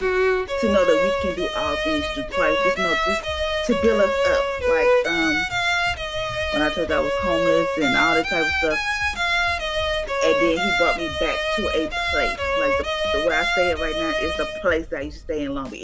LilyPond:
\new Staff \with { instrumentName = "violin" } { \time 4/4 \tempo 4 = 131 fis'4 cis''2 dis''4~ | dis''4 cis''4 e''4 dis''4 | cis''2 b'4 fis''4 | f''4 dis''2 cis''4~ |
cis''4 f''4 g''4 gis''4 | f''4 dis''4 cis''4 f''4 | dis''2 f''4 cis''4 | dis''4 f''4 dis''2 | }